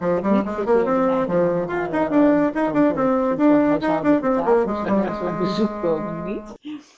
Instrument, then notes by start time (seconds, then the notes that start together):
bassoon
0.01 F3
0.22 G3
0.44 G#3
0.65 A#3
0.85 C4
1.27 F3
1.67 F4
1.92 D#4
2.10 D4
2.54 D#4
2.73 D4
2.95 C4
3.37 D4
3.81 D#4
4.02 D4
4.21 C4
4.45 A#3
4.66 G#3
4.87 G3
5.06 G#3